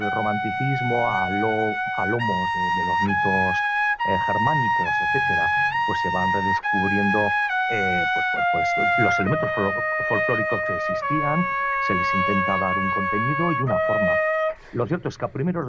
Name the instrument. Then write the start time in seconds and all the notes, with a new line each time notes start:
trumpet
0.00 F#5
2.19 A#5
3.07 G#5
3.98 A#5
4.84 G#5
5.71 A#5
6.63 G#5
7.49 F#5
8.37 F5
9.25 D#5
11.01 C#5
13.66 D#5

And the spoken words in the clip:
del romanticismo, a, lo, a lomos de, de los mitos eh, germánicos, etcétera, pues se van redescubriendo eh, pues, pues, pues los elementos fol folclóricos que existían, se les intenta dar un contenido y una forma. Lo cierto es que a primeros